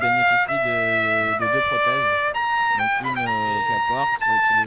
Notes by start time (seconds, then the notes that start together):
0.00 F5
0.47 E5
1.39 D5
2.34 A#5
2.79 G5
3.03 B5
3.15 G5
3.26 A#5
4.20 A5